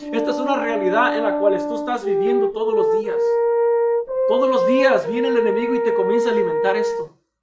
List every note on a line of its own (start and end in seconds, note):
0.00 2.01 D4
2.01 2.52 G4
2.54 3.03 A4
3.03 4.05 A#4
4.07 5.04 C5
5.04 7.07 A#4